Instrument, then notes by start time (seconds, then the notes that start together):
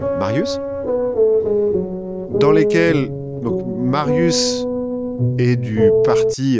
tuba
0.00 C#4
0.85 B3
1.15 A3
1.44 G#3
1.72 F#3
2.33 G#3
2.88 C#3
3.47 F#3
4.04 B3
5.18 B2
5.76 A3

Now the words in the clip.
Marius, dans lesquelles donc Marius est du parti,